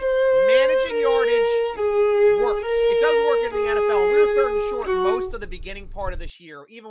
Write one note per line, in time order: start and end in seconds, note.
0.00 0.88 C5
0.88 1.75 A#4
1.75 2.62 G#4
2.62 3.50 A#4
3.51 4.83 G#4
4.86 5.30 F#4